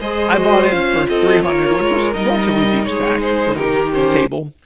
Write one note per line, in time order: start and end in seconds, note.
0.00 0.71 G#3
0.00 0.33 G#4
0.00 1.08 C5
0.00 0.70 D#5
0.33 0.69 F#4
0.70 1.07 C#4
0.70 2.13 F4
0.70 1.06 F5
1.08 1.44 C4
1.08 1.44 A4
1.08 1.42 D#5
1.42 1.79 A#3
1.42 2.87 A#4
1.42 2.13 C#5
1.79 2.15 G#3
2.13 2.86 G3
2.13 3.92 D#4
2.13 2.84 D#5
2.84 3.55 G#3
2.84 3.58 G#4
2.84 3.19 C#5
3.20 3.55 C5
3.55 4.26 D#3
3.55 4.27 G4
3.55 3.91 A#4
3.93 4.27 C#4
3.93 4.27 C5